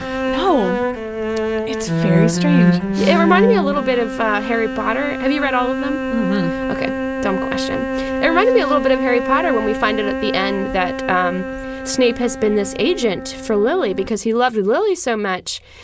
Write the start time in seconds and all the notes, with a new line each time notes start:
0.00 C4
0.48 B3
0.94 A3
1.87 E3
2.33 F3
2.79 G3
3.75 C4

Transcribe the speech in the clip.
no. It's very strange. It reminded me a little bit of uh, Harry Potter. Have you read all of them? Mm-hmm. Okay, dumb question. It reminded me a little bit of Harry Potter when we find out at the end that um, Snape has been this agent for Lily because he loved Lily so much